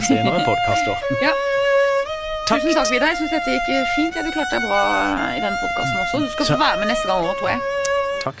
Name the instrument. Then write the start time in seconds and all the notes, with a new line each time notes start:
violin
0.00 F5
1.02 C#5
2.05 D#5
3.10 F5
4.11 F#5
5.17 F5
6.18 D#5
7.23 C#5